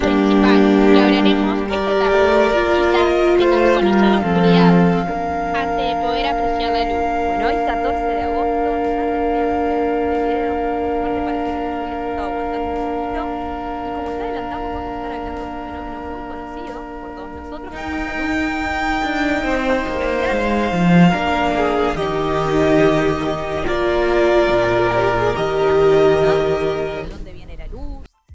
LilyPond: <<
  \new Staff \with { instrumentName = "violin" } { \time 4/4 \tempo 4 = 71 g'2 d''4. dis''8 | f''1~ | f''1~ | f''1~ |
f''1~ | f''4 g''2. | f''2 dis''2 | d''2 dis''2 | }
  \new Staff \with { instrumentName = "violin" } { \time 4/4 d'2 ais'2 | c''8 ais'8 a'4 ais'2~ | ais'1~ | ais'1~ |
ais'1~ | ais'2. c''4~ | c''4 ais'8 gis'8 g'2 | ais'1 | }
  \new Staff \with { instrumentName = "viola" } { \time 4/4 ais2 g'4 f'4~ | f'4 c'4 d'2~ | d'1~ | d'1~ |
d'1~ | d'4 dis'2.~ | dis'4 d'4 dis'2 | f'4. g'16 gis'16 g'2 | }
  \new Staff \with { instrumentName = "cello" } { \time 4/4 g2~ g8 a8 ais4 | a8 g8 f4 ais2~ | ais1~ | ais1~ |
ais1~ | ais4 dis'4. d'8 c'8 ais8 | gis8 f8 ais4 dis2 | ais4 ais,4 dis2 | }
>>